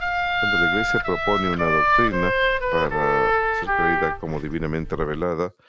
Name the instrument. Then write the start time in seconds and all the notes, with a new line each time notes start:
oboe
0.00 F5
1.04 E5
1.58 D5
2.11 C5
2.60 B4
2.90 A4
3.66 G4